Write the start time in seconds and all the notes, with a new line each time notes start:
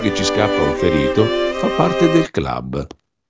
0.00 B3 D4 G4 D5
0.75 C4 D#4 C5
1.16 F4 D5
1.50 G4 C5 D#5